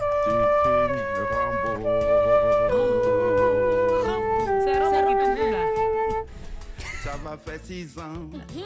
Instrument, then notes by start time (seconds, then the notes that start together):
flute
0.00 D5
0.87 C#5
1.83 D5
2.68 B4
4.03 A4
4.46 G4
5.36 A4